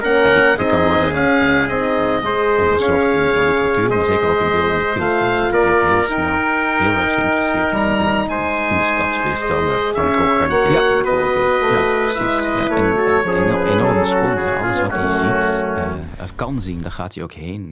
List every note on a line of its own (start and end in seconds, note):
0.00 0.57 A#3
0.00 0.56 C#4
0.00 0.55 A#4
0.00 0.58 F#5
0.56 1.12 C4
0.56 1.11 D#4
0.56 2.22 G#4
0.56 1.13 D#5
1.12 1.67 C#4
1.12 1.69 C#4
1.12 1.68 F5
1.68 2.22 C4
1.68 2.23 D#4
1.68 2.78 D#5
2.22 2.77 G#3
2.22 4.97 G#4
2.22 2.79 C5
2.78 3.33 C#4
2.78 3.90 C#5
2.78 3.90 F5
3.34 3.89 C#3
3.89 4.98 G#3
3.89 5.51 C5
3.89 4.99 D#5
4.97 5.51 A3
4.97 6.07 F4
4.97 5.53 F5
5.51 6.06 A#3
5.51 8.26 A#4
5.51 6.08 D5
6.09 7.72 D#4
6.09 9.39 D#4
6.09 7.75 G5
7.72 8.27 G3
7.72 8.28 A#5
8.28 9.94 G#3
8.28 9.95 C5
8.28 9.39 G#5
9.39 10.47 G#4
9.39 9.93 D#5
9.93 10.50 C#4
9.93 11.04 C#5
9.93 10.49 E5
10.47 11.04 A#3
10.47 12.12 F#4
10.47 11.04 F#5
11.04 11.59 B3
11.04 12.96 B4
11.04 12.14 D#5
11.60 12.15 A3
12.14 12.68 G#3
12.14 12.95 E4
12.14 12.42 E5
12.43 12.70 D#5
12.68 13.23 A3
12.68 13.53 C#5
12.95 13.23 F#4
12.95 13.24 A4
13.23 13.78 F3
13.23 14.73 C#4
13.23 14.09 G#4
13.54 13.82 B4
13.79 14.33 F#3
13.79 14.35 A4
14.10 14.62 F#4
14.33 14.89 C#3
14.33 14.89 G#4
14.62 14.90 F4
14.73 14.87 B3
14.88 16.02 F#2
14.88 15.98 A3
14.88 16.00 C#4
14.88 15.99 F#4